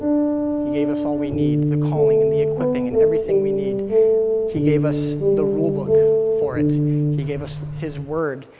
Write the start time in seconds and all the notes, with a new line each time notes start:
0.00 D4
1.31 D3
1.93 A3
2.57 B3
2.91 A3
3.27 G3
3.89 A3
4.55 D3
5.19 G3
5.86 A3
6.53 D3